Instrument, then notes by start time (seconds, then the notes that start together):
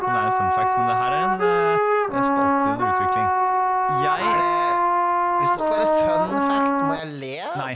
trombone
0.00 F#4
1.39 G#4
2.09 C#4
2.79 F#4
4.19 F4
5.58 D#4
6.29 C#4